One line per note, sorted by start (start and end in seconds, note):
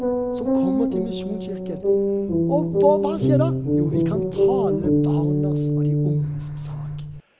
0.00 0.45 B3
0.45 0.90 C4
0.91 1.82 F#3
1.83 2.28 G3
2.29 2.73 E3
2.73 3.19 G3
3.21 3.65 C3
3.65 3.88 D3
3.92 4.12 E3
4.12 4.35 F#3
4.36 4.82 G3
4.83 6.20 D3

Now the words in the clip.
som kommer til Misjonskirken. Og hva, hva, skjer da? Jo, vi kan tale barnas og de unges sak.